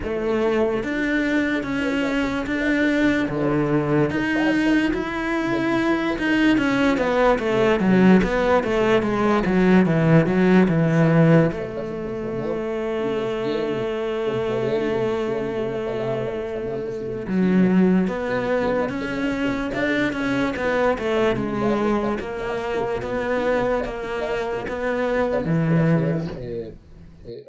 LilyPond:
\new Staff \with { instrumentName = "cello" } { \time 4/4 \tempo 4 = 73 a4 d'4 cis'4 d'4 | d4 dis'4 e'4. dis'8 | cis'8 b8 a8 fis8 b8 a8 gis8 fis8 | e8 fis8 e4 a2~ |
a1~ | a4 fis4 b4 cis'4 | d'8 cis'8 b8 a8 gis4 ais4 | b4 ais4 b4 e4 | }